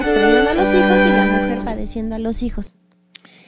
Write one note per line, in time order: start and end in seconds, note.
0.00 0.57 D4
0.00 1.67 D4
0.00 0.55 A4
0.00 0.55 F#5
0.55 1.66 G3
0.55 1.64 B4
0.55 1.64 G5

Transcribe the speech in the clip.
extrañando a los hijos y la mujer padeciendo a los hijos.